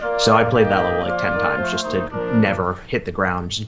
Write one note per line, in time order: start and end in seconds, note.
0.00 1.57 A#3
0.00 0.53 A#3
0.00 0.52 F4
0.00 0.53 D5
0.52 1.03 D#3
0.52 1.04 G4
0.52 1.05 D#5
1.03 1.29 F3
1.03 1.83 F4
1.03 1.57 D5
1.32 1.57 D#3
1.57 1.82 F3
1.57 2.10 A3
1.57 2.09 C5
1.82 2.09 D#2
1.82 2.09 D#4
2.10 2.62 A#2
2.10 2.63 F3
2.10 2.62 D4
2.10 2.63 A#4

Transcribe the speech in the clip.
So I played that level like ten times just to never hit the ground, just